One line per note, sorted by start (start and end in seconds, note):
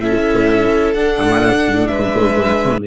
0.00 0.94 C#4
0.00 0.95 E4
0.00 1.88 A4
0.00 0.93 E5
0.93 1.88 D4
0.93 2.78 D4
0.93 1.87 F#5
1.87 2.78 G#3
1.87 2.78 B4
1.87 2.78 E5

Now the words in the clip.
ellos puedan amar al Señor con todo el corazón.